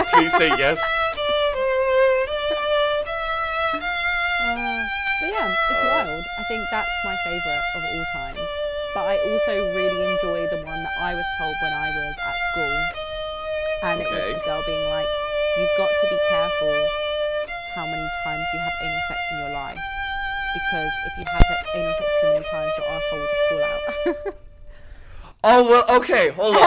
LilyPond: \new Staff \with { instrumentName = "violin" } { \time 4/4 \tempo 4 = 79 f''4 e''8 d''8 c''4 d''4 | e''4 f''4 g''4 e''4 | f''2. d''4~ | d''2 g''2 |
f''4 dis''2 d''4~ | d''2. f''4~ | f''2 g''2 | f''8 dis''8 d''8 dis''8 d''2 | }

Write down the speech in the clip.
Please say yes. Uh, but yeah, it's Oh. wild. I think that's my favorite of all time. But I also really enjoy the one that I was told when I was at school, and it was a girl being like, "You've got to be careful how many times you have anal sex in your life, because if you have se- anal sex too many times, your asshole will just fall out." Oh well, okay, hold on.